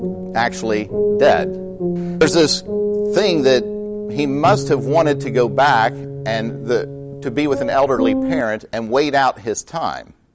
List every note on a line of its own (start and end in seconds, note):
0.00 0.88 F#3
0.91 1.35 G#3
1.35 1.79 F#3
1.79 2.22 F3
2.22 2.66 F#3
2.66 4.43 G#3
4.44 7.50 C#3
7.50 7.94 C#4
7.97 8.41 C4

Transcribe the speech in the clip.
actually dead. There's this thing that he must have wanted to go back and the, to be with an elderly parent and wait out his time.